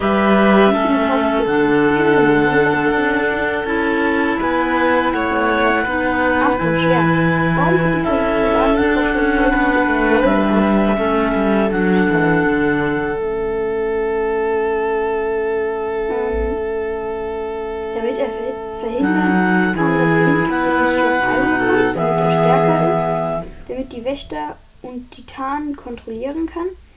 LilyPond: <<
  \new Staff \with { instrumentName = "clarinet" } { \time 4/4 \tempo 4 = 82 e''2 fis''2~ | fis''4 a''4 gis''4 fis''4~ | fis''4 gis''2 e''4 | fis''2 e''2 |
fis''2 e''2~ | e''1~ | e''2 fis''4 gis''4 | fis''2 e''2 | }
  \new Staff \with { instrumentName = "violin" } { \time 4/4 b'4 a'2.~ | a'2 b'4 cis''4 | b'2. a'4~ | a'4 b'2 a'4~ |
a'1~ | a'1~ | a'2. gis'4 | b'4. a'8 gis'2 | }
  \new Staff \with { instrumentName = "clarinet" } { \time 4/4 g'4 cis'4 d'2~ | d'4 e'2. | dis'4 e'2. | d'2. cis'4 |
d'2 cis'2~ | cis'1~ | cis'2 dis'4 e'4~ | e'4 dis'4 b2 | }
  \new Staff \with { instrumentName = "cello" } { \time 4/4 g4 a4 d2 | d'4 cis'4 b4 a4 | b4 e2 cis'4 | d'8 cis'8 b8 a8 g4 a8 g8 |
fis8 e8 d4 a2~ | a1~ | a2 fis4 e4 | b4 b,4 e2 | }
>>